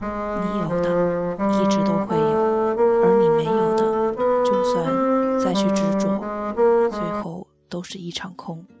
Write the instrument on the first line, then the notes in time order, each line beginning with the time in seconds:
bassoon
0.01 G#3
0.67 F3
1.37 G3
2.08 A3
2.76 A#3
3.43 A3
4.16 B3
4.83 C4
5.52 G3
6.19 G#3
6.55 A#3
6.90 G#3